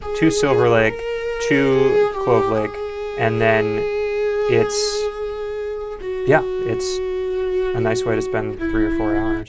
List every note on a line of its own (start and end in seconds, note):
0.02 0.87 G#4
0.87 1.72 A#4
1.72 2.13 G#4
2.13 2.55 G4
2.55 5.98 G#4
6.00 8.58 F#4
8.58 9.43 E4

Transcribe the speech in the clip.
to Silver Lake, to Clove Lake, and then it's, yeah, it's a nice way to spend three or four hours.